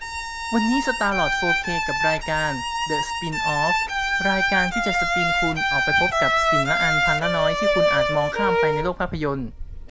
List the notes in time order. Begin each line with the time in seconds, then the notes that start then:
0.00 A#5
1.11 G5
1.63 A5
2.21 A#5
3.32 A5
3.88 G5
4.71 F5
5.56 G5
6.11 E5
6.65 F5
7.22 D5
8.33 A#4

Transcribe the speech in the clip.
วันนี้ Starlord 4K กับรายการ The Spin-off รายการที่จะสปินคุณออกไปพบกับสิ่งละอันพันละน้อยที่คุณอาจมองข้ามไปในโลกภาพยนตร์